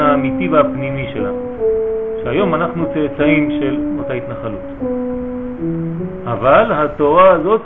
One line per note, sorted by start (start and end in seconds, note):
0.00 0.75 C4
0.75 1.15 C#4
1.17 1.57 B3
1.57 2.37 A3
2.37 2.77 B3
2.79 3.19 C#4
3.20 3.97 D4
3.97 4.77 C#4
4.80 5.58 B3
5.58 5.97 E3
5.97 6.37 F#3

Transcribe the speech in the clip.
האמיתי והפנימי שלה, שהיום אנחנו צאצאים של אותה התנחלות. אבל התורה הזאת